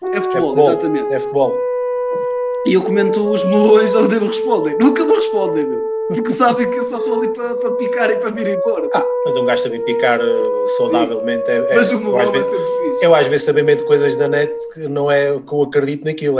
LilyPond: \new Staff \with { instrumentName = "horn" } { \time 4/4 \tempo 4 = 130 fis'4 gis'2 b'4~ | b'2 a'4 cis''4 | b'4 a'2.~ | a'2 b'4 a'4 |
b'2 cis''4 b'4~ | b'4 ais'4 b'2 | cis''2 b'2~ | b'4 ais'2. | }